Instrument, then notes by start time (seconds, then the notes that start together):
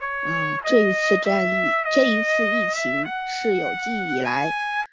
trumpet
0.00 C#5
0.63 D#5
1.25 E5
1.84 D#5
2.74 E5
3.04 F#5
4.24 G#5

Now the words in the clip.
啊，这一次战役，这一次疫情是有记忆以来